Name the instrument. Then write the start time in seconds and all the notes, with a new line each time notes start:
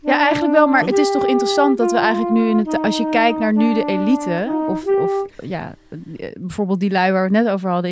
saxophone
0.00 D4
0.88 G4
1.76 F4
2.63 D#4
3.52 D4
4.43 D#4
4.83 G4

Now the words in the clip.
Ja, eigenlijk wel, maar Toch? het is toch interessant dat we eigenlijk nu in het, als je kijkt naar nu de elite, of, of ja, eh, bijvoorbeeld die lui waar we het net over hadden,